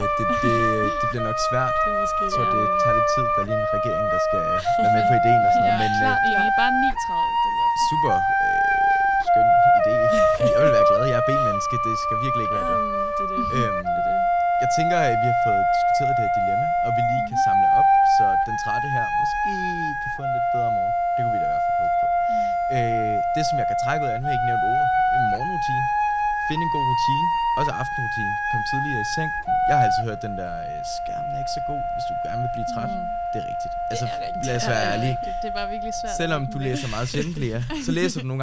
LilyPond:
\new Staff \with { instrumentName = "flute" } { \time 4/4 \tempo 4 = 52 d''4 dis''4 d''4 dis''4 | f''4 g''4 ais''4 g''4 | f''8 dis''8 d''8 dis''8 d''2 | f''2. g''4 |
gis''4. f''2~ f''8~ | f''4 fis''4 gis''4 ais''4 | gis''4. fis''8 f''2~ | f''1 | }